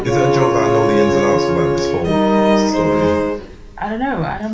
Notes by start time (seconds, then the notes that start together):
0.00 C#3 F4 G#4 C#5
2.04 G3 D#4 A#4 D#5
2.71 G#3 G#4 C5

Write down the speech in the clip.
is it a joke that I know the ins and outs of like this whole story? I don't know. I don't.